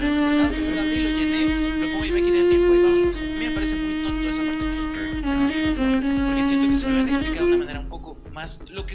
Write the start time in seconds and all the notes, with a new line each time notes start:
0.00 D4
0.51 D#4
2.08 F4
3.14 D#4
5.23 C#4
5.49 D#4
5.76 C4
6.01 C#4
6.81 C4
7.08 C#4
7.21 D#4
7.38 F4